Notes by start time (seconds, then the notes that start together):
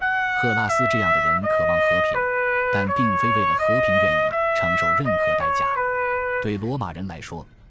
0.00 F#5
0.68 E5
1.42 D#5
2.14 B4
2.87 C#5
3.58 D#5
4.31 E5
5.04 D#5
5.40 C#5
5.75 B4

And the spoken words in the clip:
赫拉斯这样的人渴望和平，但并非为了和平愿意承受任何代价。对罗马人来说，